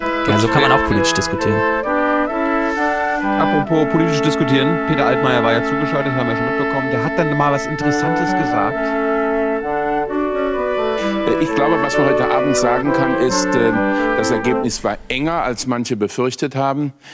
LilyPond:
<<
  \new Staff \with { instrumentName = "flute" } { \time 4/4 \tempo 4 = 131 e''4 c''4 b'4 c''4 | d''4 e''4 fis''4 g''4 | e''1~ | e''1~ |
e''4 fis''2 e''4~ | e''4 fis''4 d''2~ | d''4 cis''4 d''2 | c''2 b'4 a'8 b'16 c''16 | }
  \new Staff \with { instrumentName = "oboe" } { \time 4/4 b'4 a'4 gis'4 a'4 | g'4 a'2 b'4 | a'1~ | a'1~ |
a'1~ | a'2. b'4~ | b'4 a'2 b'8 a'8 | g'4 a'4 g'2 | }
  \new Staff \with { instrumentName = "clarinet" } { \time 4/4 e'1 | d'4 e'4 d'2 | cis'1~ | cis'1~ |
cis'4 d'2 cis'4~ | cis'4 d'4 fis'2 | e'2 fis'2 | e'4 d'2 e'8 c'8 | }
  \new Staff \with { instrumentName = "bassoon" } { \time 4/4 gis4 a4 e4 a4 | b4 cis'4 d'4 g4 | a1~ | a1~ |
a4 d8 e8 fis8 d8 a4~ | a4 d4 d'8 cis'8 b8 a8 | g8 e8 a4 d4 b,4 | e4 fis4 g8 a8 c'8 a8 | }
>>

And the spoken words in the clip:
Ja, so kann man auch politisch diskutieren. Apropos politisch diskutieren, Peter Altmaier war ja zugeschaltet, haben wir schon mitbekommen. Der hat dann mal was Interessantes gesagt. Äh, Ich glaube, was man heute Abend sagen kann, ist, äh, das Ergebnis war enger, als manche befürchtet haben.